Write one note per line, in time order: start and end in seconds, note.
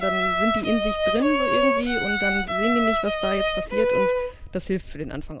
0.00 0.61 E5
0.64 1.21 D#5
1.21 1.83 C#5
1.85 2.46 F#5
2.47 3.04 E5
3.04 3.66 D#5
3.70 4.31 B4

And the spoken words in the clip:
dann sind die in sich drin so irgendwie und dann sehen die nicht, was da jetzt passiert und das hilft für den Anfang